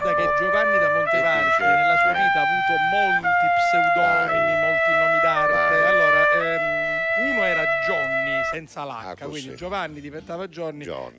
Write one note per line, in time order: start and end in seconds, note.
0.00 1.06 D5
1.06 1.59 E5
1.60 2.13 F5
2.14 3.21 G5
3.22 4.28 F5
4.28 5.34 E5
5.34 6.40 D5
6.40 8.54 E5